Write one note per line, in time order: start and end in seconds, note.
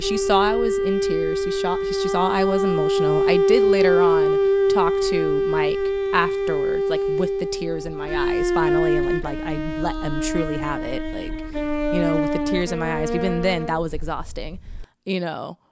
0.00 8.07 G4
8.07 9.22 F4
9.24 11.52 D#4
11.52 12.65 D4
12.65 13.80 A#3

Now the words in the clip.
She saw I was in tears. She saw she saw I was emotional. I did later on talk to Mike afterwards, like with the tears in my eyes, finally, and like, I let him truly have it, like you know, with the tears in my eyes. Even then, that was exhausting, you know.